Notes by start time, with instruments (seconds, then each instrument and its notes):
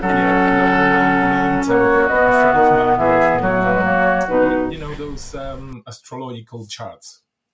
0.00 bassoon F#3, clarinet C#4, oboe A4, flute F#5
1.66 bassoon A#3, oboe F#4, flute C#5
2.07 bassoon B3, clarinet B3, flute D#5
2.31 flute E5
2.52 bassoon D#3, flute F#5
2.96 bassoon E3, oboe G#4, flute E5
3.41 bassoon F#3, oboe F#4, flute C#5
3.62 clarinet A#3, flute B4
3.73 clarinet G#3
3.82 clarinet A#3, flute C#5
4.27 bassoon B2, clarinet D#4, flute B4